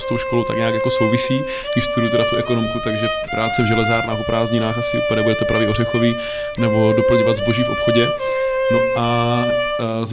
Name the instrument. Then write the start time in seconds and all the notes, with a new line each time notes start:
violin
0.00 C5
1.63 D5
2.44 D#5
3.27 F5
4.09 D5
6.57 C5
7.37 D5
8.18 C5
9.03 D5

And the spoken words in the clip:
s tou školou tak nějak jako souvisí, když studuju teda tu ekonomku, takže práce v železárnách o prázdninách asi úplně nebude to pravý ořechový, nebo doplňovat zboží v obchodě. No a z